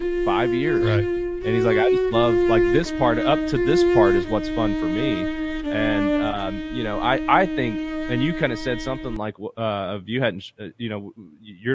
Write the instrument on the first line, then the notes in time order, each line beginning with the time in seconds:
viola
0.00 F4
1.41 F#4
2.11 F4
2.84 D#4
3.54 F4
4.24 D#4
5.63 D4
6.37 D#4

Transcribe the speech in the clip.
five years, Right. and he's like, I just love like this part up to this part is what's fun for me. And, um, you know, I, I think, and you kind of said something like, uh, of you hadn't, uh, you know, you're